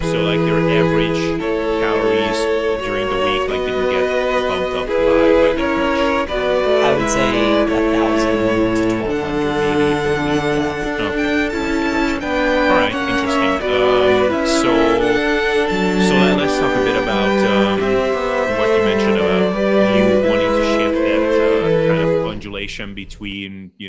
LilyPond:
<<
  \new Staff \with { instrumentName = "violin" } { \time 4/4 \tempo 4 = 86 b'2 cis''2~ | cis''4 dis''2 b'4 | cis''4 d''4 e''8 d''8 cis''4~ | cis''4 fis''2. |
g''8 a''4 g''4 fis''8 e''8 d''8~ | d''8 e''4 fis''4 a''4 g''8~ | g''4. e''2 d''8~ | d''4 e''4 c''4 b'4 | }
  \new Staff \with { instrumentName = "violin" } { \time 4/4 gis'2 a'2 | cis''4 b'2 gis'4 | ais'4 b'2 a'4~ | a'1~ |
a'4. b'4 cis''4 b'8~ | b'4 a'2~ a'8 g'8~ | g'8 b'4 c''2~ c''8 | b'2~ b'8 a'4 gis'8 | }
  \new Staff \with { instrumentName = "viola" } { \time 4/4 e'1 | fis'2. e'4~ | e'4 fis'4 e'2~ | e'4 d'2.~ |
d'8 e'4 d'4 cis'4 fis'8~ | fis'8 e'4 d'2~ d'8~ | d'8 g'2 a'4. | g'8 fis'8 e'2. | }
  \new Staff \with { instrumentName = "cello" } { \time 4/4 e2 a2 | ais4 b2 e'4 | cis'4 b8 a8 gis4 a4 | a,4 d2~ d8 d'8~ |
d'8 cis'4 b4 ais4 b8~ | b8 cis'4 d'4 fis4 b8~ | b8 g4 c'8 b8 a8 g8 fis8 | g4 gis4 a4 e4 | }
>>